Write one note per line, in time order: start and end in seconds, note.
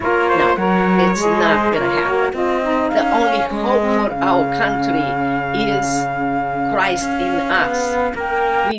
0.00 0.57 A#3
0.00 0.58 F4
0.00 0.28 A#4
0.00 0.55 C#5
0.28 0.57 C5
0.55 1.15 F#3
0.55 1.16 A#4
0.55 1.45 C#5
0.55 1.13 F#5
1.15 1.73 G#3
1.15 1.76 G#4
1.15 1.73 D#5
1.46 1.74 C5
1.73 2.32 A#3
1.73 2.05 F4
1.73 2.33 A#4
1.73 2.31 C#5
2.05 2.33 F#4
2.32 2.91 C4
2.32 2.62 F4
2.32 8.15 G#4
2.32 2.89 D#5
2.62 3.20 D#4
2.89 3.50 C#4
2.89 3.47 F5
3.20 3.79 C#4
3.50 4.07 G#3
3.50 4.09 D#5
3.79 4.08 C4
4.07 6.99 C#3
4.07 8.71 C#4
4.07 8.17 F5
7.00 7.55 C#4
7.55 8.13 B3
8.14 8.71 A#3
8.14 8.71 A#4
8.14 8.71 G5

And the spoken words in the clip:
No, it's not going to happen. The only hope for our country is Christ in us. We